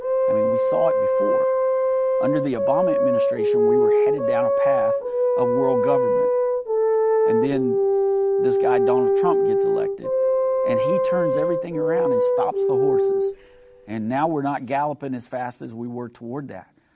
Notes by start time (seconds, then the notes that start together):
0.00 C5
2.52 C#5
3.35 G#4
4.17 C#5
5.01 B4
6.66 A4
7.50 G4
10.02 C5
11.70 B4
12.51 G4